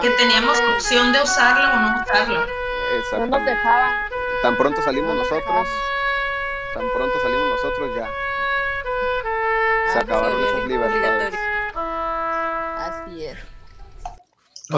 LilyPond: \new Staff \with { instrumentName = "oboe" } { \time 4/4 \tempo 4 = 146 b'4 ais'4 gis'4 fis'4~ | fis'4 b'8 ais'8 b'2 | gis'2 b'4. a'8 | b'4 cis''2.~ |
cis''8 b'2. cis''8~ | cis''4. b'4 a'4.~ | a'8 b'4. a'4. gis'8~ | gis'8 e'2.~ e'8 | }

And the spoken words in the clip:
Que teníamos opción de usarlo o no usarlo. No nos Exactamente. dejaban. Tan pronto salimos No nos nosotros, tan pronto salimos nosotros ya. Ah, Se acabaron esas li- libertades. Así es. A